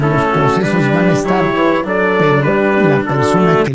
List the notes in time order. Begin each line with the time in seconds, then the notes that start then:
0.00 A3 C#4 E4 A4
0.32 F#4
0.60 G3 D4 G4 B4
1.23 F#3 E4 C#5
1.53 E3
1.83 F#3 D4 A4 D5
2.42 G3 G4 B4
3.05 D3 F#4 A4
3.36 A3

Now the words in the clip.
los procesos van a estar, pero la persona que